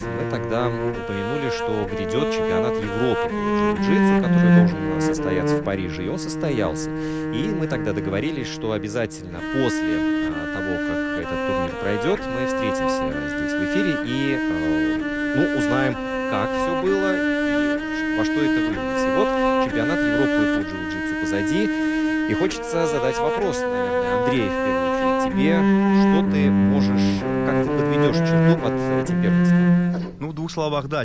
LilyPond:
\new Staff \with { instrumentName = "cello" } { \time 4/4 \tempo 4 = 64 ais,4 ais4 a4 ais8 gis8 | g8 f8 dis8 d8 dis2~ | dis2 dis'4 d'4 | c'8 ais8 c'4 d'4 dis'4 |
d'4 c'4 d'4 dis'4 | c'4 d'4 dis'2 | ais4 b4 c'4 g4 | g,4 c8 d8 e8 c8 f4 | }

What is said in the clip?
мы тогда упомянули, что грядет чемпионат Европы по джиу-джитсу, который должен состояться в Париже, и он состоялся. И мы тогда договорились, что обязательно после а, того, как этот турнир пройдет, мы встретимся здесь в эфире и а, ну, узнаем, как все было и во что это вылилось. И вот чемпионат Европы по джиу-джитсу позади. И хочется задать вопрос, наверное, Андрей, в первую очередь тебе. Что ты можешь, как ты подведешь черту под этим первенством? Ну, в двух словах, да,